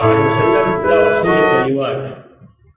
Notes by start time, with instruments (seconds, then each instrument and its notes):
0.00 tuba A2, trombone E4, horn A4, trumpet C#5
0.39 tuba A3
0.83 tuba G#3, trumpet B4, horn B4
1.23 tuba F#3, trombone F#4, horn A4, trumpet D#5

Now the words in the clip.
عليه وسلم لا وصية لوارث